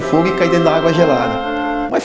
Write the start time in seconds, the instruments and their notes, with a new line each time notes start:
0.00 bassoon C4, clarinet G4, oboe C5, flute E5
0.91 bassoon A3, clarinet C4, flute F5
1.42 clarinet D4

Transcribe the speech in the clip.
fogo e cair dentro da água gelada. Mas